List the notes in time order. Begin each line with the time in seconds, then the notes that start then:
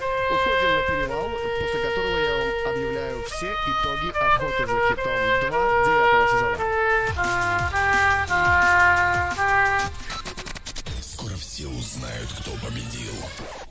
0.00 C5
1.09 A#4
3.31 D#5
4.13 D5
4.39 C5
4.67 A#4
4.97 C5
5.51 A#4
6.58 A4
7.16 F4
7.71 G4
8.28 F4
9.36 G4